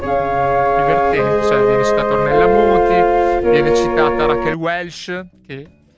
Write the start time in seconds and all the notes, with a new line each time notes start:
0.00 C#4 G#4 C#5 F5
1.14 G#3 C5 D#5
2.29 A3 F4 F5
3.42 A#3 A#4 C#5